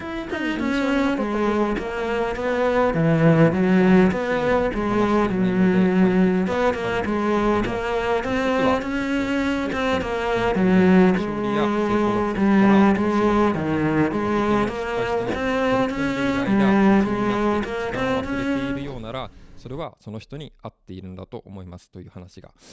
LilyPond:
\new Staff \with { instrumentName = "cello" } { \time 4/4 \tempo 4 = 102 e'8 dis'8 cis'4 gis4 ais4 | b4 e4 fis4 b4 | gis4 fis2 b8 ais8 | gis4 ais4 c'4 cis'4~ |
cis'8 c'8 ais4 fis4 gis4~ | gis4 g4 gis4 dis4 | gis4 ais4 c'4 cis'4 | g4 gis4 ais8 c'8 cis'4 | }